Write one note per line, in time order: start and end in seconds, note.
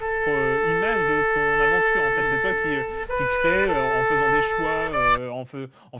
0.00 3.06 A4
3.09 3.67 B4
3.67 4.90 A4
4.92 5.18 D5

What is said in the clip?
euh, image de ton aventure en fait. Mm. c'est toi qui euh, qui crée euh, en faisant des choix euh, en, fais- en